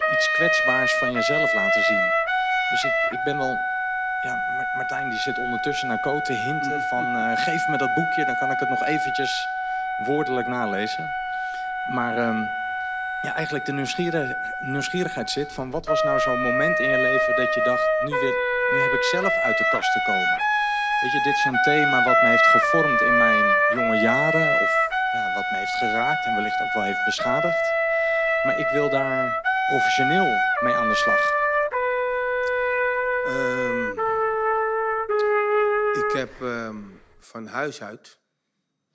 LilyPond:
\new Staff \with { instrumentName = "trumpet" } { \time 4/4 \tempo 4 = 53 dis''4 e''4 fis''8 e''16 fis''4~ fis''16~ | fis''1~ | fis''1~ | fis''2 dis''2 |
b'4 e''8 fis''8 gis''4 fis''8 e''8 | d''4 e''4 fis''2 | e''2 fis''4 d''4 | b'2 a'4 gis'4 | }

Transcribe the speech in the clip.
Iets kwetsbaars van jezelf laten zien. Dus ik, ik ben wel... Ja, Ma- Martijn die zit ondertussen naar Co te hinten van... eh, geef me dat boekje, dan kan ik het nog eventjes woordelijk nalezen. Maar ehm, ja, eigenlijk de nieuwsgierig- nieuwsgierigheid zit van... wat was nou zo'n moment in je leven dat je dacht... Nu, wil, nu heb ik zelf uit de kast te komen. Weet je, dit is een thema wat me heeft gevormd in mijn jonge jaren... of ja, wat me heeft geraakt en wellicht ook wel heeft beschadigd. Maar ik wil daar professioneel mee aan de slag. Ehm, ik heb ehm, van huis uit,